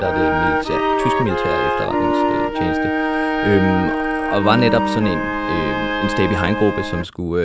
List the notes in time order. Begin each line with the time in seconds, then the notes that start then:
0.00 D#3 D#4 A#4 G5
0.63 D#4 G4 D#5 A#5
0.98 C#5
1.24 F4 G#4 C5 G#5
1.87 D4 F4 A#4 A#5
2.50 D#4 G5
4.41 G3 A#5
4.99 G#3 C5 G#5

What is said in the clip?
der er det militær, tyske militære efterretningstjeneste, øhm, og var netop sådan en, øh, en stay-behind-gruppe, som skulle...